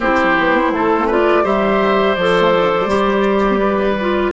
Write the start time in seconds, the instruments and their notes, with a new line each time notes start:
0.00 bassoon C4, clarinet E4, oboe G4, flute C5
0.38 bassoon B3
0.72 bassoon A3, oboe A4
1.07 clarinet F4, oboe B4, flute D5
1.43 bassoon G3, clarinet G4, oboe C5, flute E5
2.14 bassoon F3, clarinet A4, flute D5
2.87 bassoon G3, clarinet G4
3.59 oboe B4
4.00 clarinet F4